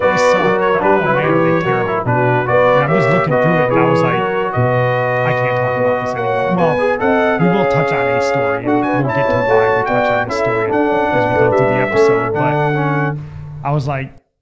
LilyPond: <<
  \new Staff \with { instrumentName = "trumpet" } { \time 4/4 \tempo 4 = 146 d''4. cis''8 b'4 cis''4~ | cis''4 b'4 d''4 e''4 | dis''4 cis''2 dis''4~ | dis''2. fis''4 |
gis''4 fis''4 f''2~ | f''4 fis''8 gis''8 a''2 | g''4 e''4 fis''2 | e''2 fis''2 | }
  \new Staff \with { instrumentName = "horn" } { \time 4/4 b'4 ais'4 b'2 | ais'4 fis'4 b'4 cis''4 | b'2 ais'4 b'4~ | b'2. cis''4 |
b'4 dis''4 cis''2~ | cis''4 a'8 b'8 cis''2 | d''4 a'2 b'4~ | b'4 a'2. | }
  \new Staff \with { instrumentName = "trombone" } { \time 4/4 fis'4.~ fis'16 e'16 d'8 e'16 fis'16 g'4 | fis'8 e'8 d'4 fis'4 g'4 | fis'4 gis'4 fis'2~ | fis'1~ |
fis'8 gis'8 a'4 gis'2~ | gis'4 fis'4 e'4 fis'4~ | fis'4 e'4 d'2~ | d'4 cis'4 d'4 cis'4 | }
  \new Staff \with { instrumentName = "tuba" } { \time 4/4 b4 fis4 g8 fis8 e4 | fis4 b,4 b4 ais4 | b4 e4 fis4 b,4~ | b,2 b4 ais4 |
b4 c'4 cis'2~ | cis'4 d'4 cis'8 b8 a4 | b4 cis'4 d'8 cis'8 b8 a8 | g4 a4 d2 | }
>>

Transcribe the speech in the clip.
They suck. Oh man, are they terrible? Yeah. And I'm just looking through it and I was like, I can't talk about this anymore. Well, we will touch on a story and we'll get to why we touch on this story as we go through the episode. But I was like,